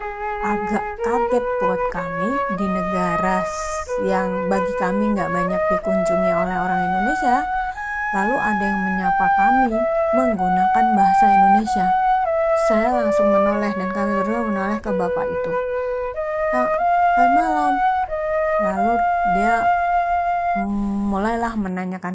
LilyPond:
\new Staff \with { instrumentName = "flute" } { \time 4/4 \tempo 4 = 93 gis'4. ais'8 b'4 cis''4 | dis''2 b'2 | cis''8 dis''8 e''4 fis''2 | gis''2 g''4 e''4 |
fis''4 g''4 fis''4 e''4 | d''4 cis''2 b'4~ | b'4 dis''4 f''4 fis''4 | dis''4 f''2. | }